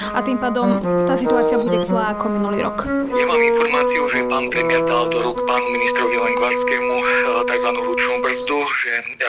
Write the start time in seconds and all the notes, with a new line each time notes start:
0.00 G#3
0.60 G3
0.81 F3
1.23 D#3
1.65 F3
1.87 F#3
2.04 G#3
2.83 C#4
3.09 B3
3.30 A#3
3.69 B3
4.09 B2
4.53 E3
5.32 B3